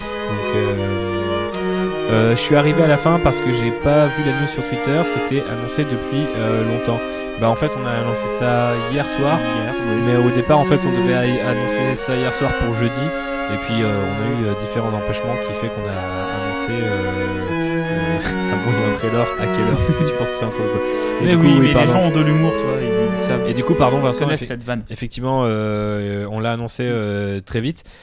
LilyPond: <<
  \new Staff \with { instrumentName = "violin" } { \time 4/4 \tempo 4 = 79 dis''4 d''4 dis''4 f''4~ | f''4 g''4 f''4 dis''4~ | dis''2.~ dis''8. gis''16~ | gis''4.~ gis''16 ais''4 gis''4 fis''16~ |
fis''8. f''2~ f''16 dis''4~ | dis''4 fis''2 gis''4 | fis''4 e''4 dis''4 b'4 | e''4 cis''4 d''4 b'4 | }
  \new Staff \with { instrumentName = "violin" } { \time 4/4 b'4 ais'2 b'4 | ais'2~ ais'8 gis'8 g'4~ | g'4.~ g'16 c''4. cis''8 dis''16~ | dis''8. cis''2 c''4 cis''16~ |
cis''2. c''4~ | c''4 cis''4 b'2 | ais'8 b'8 cis''8 ais'8 b'4 fis'4 | b'4. a'4. gis'4 | }
  \new Staff \with { instrumentName = "viola" } { \time 4/4 gis'8 fis'8 f'4 fis'4 gis'4 | f'4 dis'4 d'4 dis'4~ | dis'4.~ dis'16 gis'2 dis'16~ | dis'8. f'4 fis'8 f'8 dis'4 ais'16~ |
ais'8. gis'2.~ gis'16~ | gis'4 cis'4 dis'4 e'8 dis'8 | cis'4 fis'2 dis'4 | e'2 a4 b4 | }
  \new Staff \with { instrumentName = "cello" } { \time 4/4 gis4 ais8 gis8 fis8 dis8 d4~ | d4 dis4 ais4 c'4~ | c'4.~ c'16 gis4. ais8 c'16~ | c'8. cis'4 fis4 gis4 ais16~ |
ais16 c'8 cis'4~ cis'16 cis4 gis4~ | gis4 ais4 b4 e4 | fis8 gis8 ais8 fis8 b4. a8 | gis8 e8 a8 gis8 fis4 gis4 | }
>>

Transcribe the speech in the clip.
Donc, je suis arrivé à la fin parce que j'ai pas vu la news sur Twitter. C'était annoncé depuis longtemps. Bah, en fait, on a annoncé ça hier soir. Hier, oui. Mais au départ, en fait, on devait annoncer ça hier soir pour jeudi. Et puis, on a eu différents empêchements qui fait qu'on a annoncé. Ah bon, il y a un trailer. À quelle heure? Est-ce que tu je pense que c'est un troll ou pas. Et mais du coup, oui, mais les gens ont de l'humour, tu vois, ils, ils savent, Et du coup, pardon, Vincent. connaissent cette vanne. Effectivement, euh, on l'a annoncé euh, très vite.